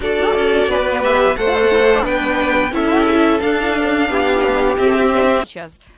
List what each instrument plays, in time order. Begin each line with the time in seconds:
0.00 cello D4, viola F#4, violin A4 D5
0.35 cello C#4
0.67 cello B3, violin B4
1.01 viola G4, violin E5
1.36 cello A3, viola A4, violin C5 F#5
2.00 cello B3, viola D4, violin B4 G5
2.71 cello C#4, viola E4, violin A4 E5
3.40 viola D4, cello D4, violin F5
4.08 cello B3, violin G4
4.77 viola C4, cello C4, violin E5